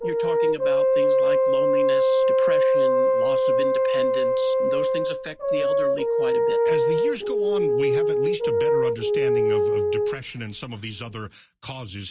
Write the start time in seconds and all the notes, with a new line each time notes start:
0.00 A#4
0.58 C5
5.39 C#5
5.97 A#4
7.20 G#4
8.39 A#4
8.98 G#4